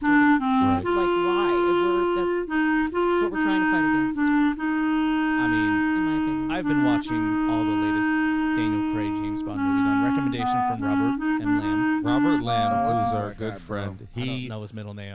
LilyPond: \new Staff \with { instrumentName = "clarinet" } { \time 4/4 \tempo 4 = 145 d'4 c'4 f'2~ | f'2 dis'4 f'4 | dis'2 d'4 dis'4~ | dis'1 |
d'4 dis'2.~ | dis'2. cis'4~ | cis'4 b4 cis'4 dis'8 d'8 | dis'4 d'4 ais2 | }